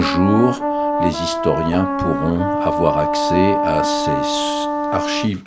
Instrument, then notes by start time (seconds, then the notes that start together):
trombone
0.00 C#4
0.58 D4
1.12 E4
1.75 C#4
2.34 D4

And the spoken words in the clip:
jour les historiens pourront avoir accès à ces archives